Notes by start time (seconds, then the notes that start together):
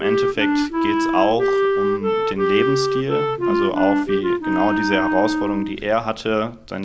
0.00 G4
0.35 D4
0.69 E4
1.35 G4
2.00 A4
2.36 G4
3.07 A4
3.38 F4
3.71 D4
4.06 G4
4.21 F4
4.39 D#4